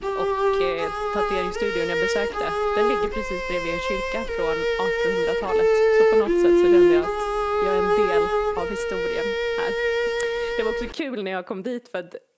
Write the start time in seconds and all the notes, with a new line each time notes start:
0.02 G4
0.78 G#4
1.54 A#4
2.33 G#4
3.12 C5
4.28 A#4
5.48 A4
6.26 F4
7.03 G#4
8.56 A#4